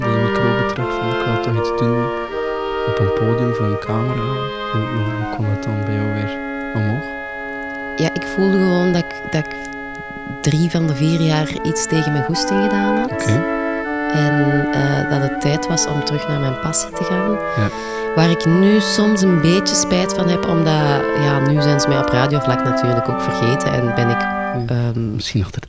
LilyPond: <<
  \new Staff \with { instrumentName = "flute" } { \time 4/4 \tempo 4 = 78 d''4 f''4 d''4 dis''4~ | dis''2~ dis''8 e'16 fis''16 e''4~ | e''1~ | e''2.~ e''8 fis''8 |
g''4 e''4 fis''2~ | fis''4 e''4 d''4 cis''4~ | cis''4 d''2 c''4 | d''4 e''4 d''2 | }
  \new Staff \with { instrumentName = "oboe" } { \time 4/4 ais'4 c''4 ais'2~ | ais'4 c''2 gis'4~ | gis'1~ | gis'2. a'4 |
b'4 a'2. | b'2 a'8 gis'8 a'4~ | a'2 ais'4 a'4 | g'8 f'8 e'4 a'4 g'4 | }
  \new Staff \with { instrumentName = "clarinet" } { \time 4/4 g'4 f'2 g'4~ | g'4 gis'4~ gis'16 dis'8. cis'4~ | cis'1~ | cis'1 |
d'4 e'4 d'2~ | d'4 e'2.~ | e'4 d'4 g'4 e'4 | d'4 c'2 b4 | }
  \new Staff \with { instrumentName = "bassoon" } { \time 4/4 g4 a4 ais4 dis4~ | dis4 gis2 cis'4~ | cis'4 cis2.~ | cis2 cis'4 a4 |
b4 cis'4 d'4. cis'8 | b8 a8 gis4 e4 a4 | g4 fis4 g4 a4 | b4 c'4 fis4 g4 | }
>>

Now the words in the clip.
die microbe terug? Van ik wil toch iets doen op een podium voor een camera. Hoe, hoe, hoe kwam dat dan bij jou weer omhoog? Ja, ik voelde gewoon dat ik, dat ik drie van de vier jaar iets tegen mijn goesting gedaan had. En eh, dat het tijd was om terug naar mijn passie te gaan. Ja. Waar ik nu soms een beetje spijt van heb, omdat ja, nu zijn ze mij op radiovlak natuurlijk ook vergeten. En ben ik. Ja. ehm, Misschien nog de